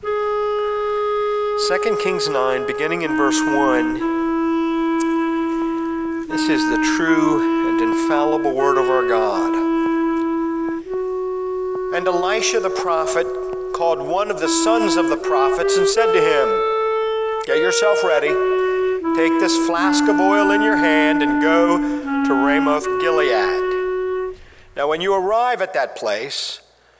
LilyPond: \new Staff \with { instrumentName = "clarinet" } { \time 4/4 \tempo 4 = 79 gis'1 | dis'4~ dis'16 e'2~ e'8.~ | e'16 dis'4 e'2 fis'8.~ | fis'16 e'2 fis'4.~ fis'16~ |
fis'2. e'4 | fis'8 g'8 a'2 ais'4 | fis'4 e'4 d'2~ | d'4 cis'4 fis'2 | }